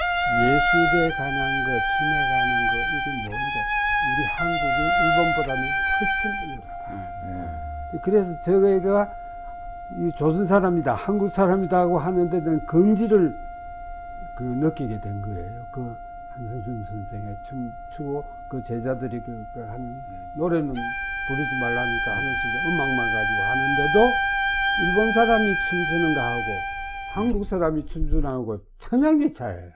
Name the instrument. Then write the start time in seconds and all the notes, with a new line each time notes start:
violin
0.00 F5
1.09 G5
3.31 G#5
4.37 F5
5.48 G5
6.57 F5
20.75 G5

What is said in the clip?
예술에 관한 거 춤에 관한 거 이게 뭐니까 우리 한국이 일본보다는 훨씬 우월하다. 예. 예. 그래서 저희가 이 조선 사람이다, 한국 사람이다 하고 하는데 는 긍지를 그 느끼게 된 거예요. 그 한성준 선생의 춤 추고 그 제자들이 그, 그 하는 음. 노래는 부르지 말라니까 하면서 이제 음악만 가지고 하는데도 일본 사람이 춤추는 거 하고 한국 사람이 거하고 천양의 차이에요.